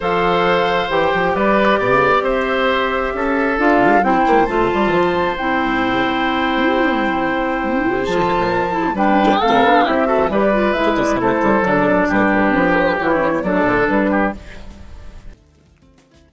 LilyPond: <<
  \new Staff \with { instrumentName = "flute" } { \time 4/4 \tempo 4 = 134 f''2 g''4 d''4~ | d''4 e''2. | f''4 g''4 a''2 | g''1~ |
g''2 a''2 | g''4 f''4 e''4 d''4 | e''8 d''8 c''4 d''4 b'4~ | b'4 cis''4 d''4 b'4 | }
  \new Staff \with { instrumentName = "oboe" } { \time 4/4 c''2. b'4 | d''4 c''2 a'4~ | a'4 c''2.~ | c''1~ |
c''1 | b'4 a'4 g'8 a'8 b'4~ | b'4 a'2 g'4~ | g'2 a'4. g'8 | }
  \new Staff \with { instrumentName = "clarinet" } { \time 4/4 a'2 g'2~ | g'1 | f'4 e'4 f'2 | e'1~ |
e'2 f'4. e'8 | d'4 c'8 d'8 e'8 fis'8 g'8 f'8 | e'2 d'2~ | d'4 e'4 d'2 | }
  \new Staff \with { instrumentName = "bassoon" } { \time 4/4 f2 e8 f8 g4 | b4 c'2 cis'4 | d'4 c'8 ais8 a8 g8 f4 | c'1~ |
c'2 f2 | g4 a8 b8 c'4 g4 | gis4 a8 g8 fis4 g4 | f4 e4 fis8 d8 g4 | }
>>